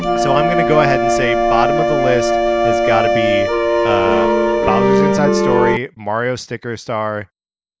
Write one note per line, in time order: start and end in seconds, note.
0.00 4.05 A#3
0.00 3.48 A#3
0.00 3.46 F4
0.00 5.77 D5
3.46 4.62 F4
3.46 5.19 A#4
4.05 4.62 A3
4.62 5.77 G3
4.62 5.20 G4
5.21 5.77 F4
5.21 5.77 A4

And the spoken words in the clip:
So I'm going to go ahead and say bottom of the list has got to be uh, Bowser's Inside Story, Mario Sticker Star.